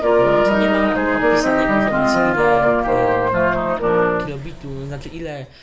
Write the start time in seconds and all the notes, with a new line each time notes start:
0.00 A#3 F4 A#4 D5
0.24 G#3
0.44 G3 D#5
0.51 D#4
0.94 G#3 G#4 C5
1.20 A#3 D5
1.40 C4 G4 D#5
1.67 G3
1.90 G#3 C4 F4
2.12 F3
2.35 A#3 D5
2.61 A#2
2.82 D#3 G4 C5
3.32 F3 A3 F4
3.55 D#4
3.77 A#2 F3 D4 A#4